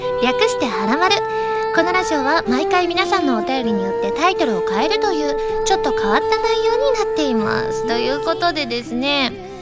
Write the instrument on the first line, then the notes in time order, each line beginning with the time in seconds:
horn
0.00 B4
0.70 A4
2.44 G4
2.81 F4
3.53 A#4
4.22 A4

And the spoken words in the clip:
略してはらまる。このラジオは毎回皆さんのお便りによってタイトルを変えるというちょっと変わった内容になっています。ということでですね